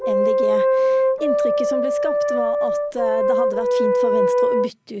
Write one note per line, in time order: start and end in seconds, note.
0.00 1.18 C5
1.18 2.94 D5
2.96 3.52 C5
3.52 4.70 B4